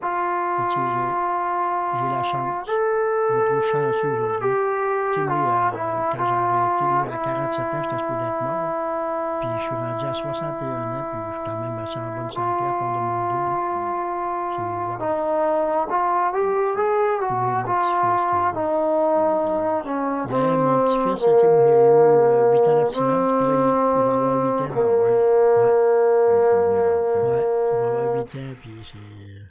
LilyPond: \new Staff \with { instrumentName = "trombone" } { \time 4/4 \tempo 4 = 68 f'2. a'4~ | a'4 g'4 f'8 e'8 f'4 | e'1~ | e'2 f'2~ |
f'4 dis'4 f'8 g'8 gis'8 fis'8 | f'4 dis'4. cis'8 c'4 | ais2 c'2 | ais1 | }